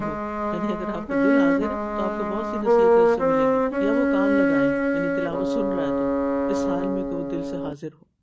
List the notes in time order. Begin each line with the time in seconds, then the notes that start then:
0.00 G#3
1.08 C#4
1.60 G#3
2.64 A#3
3.18 C4
3.70 C#4
5.31 C#3